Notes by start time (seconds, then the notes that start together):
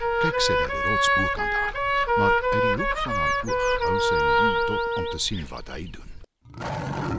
0.00 A#4
0.32 B4
0.68 C#5
1.37 G#4
1.74 C#5
2.07 A#4
2.42 B4
2.77 C#5
2.94 D#5
3.07 C#5
3.47 B4
3.79 A#4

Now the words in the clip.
kyk sy na die rots bokant haar, maar uit die hoek van haar oog hou sy leeu dop om te sien wat hy doen.